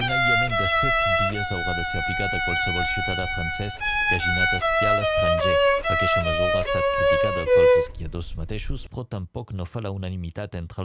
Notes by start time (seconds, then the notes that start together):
0.00 G5
0.08 F5
0.49 E5
1.33 F#5
3.80 G#5
4.19 F#5
4.60 E5
5.00 D#5
5.40 C#5
5.83 E5
6.22 D#5
6.65 C#5
7.45 B4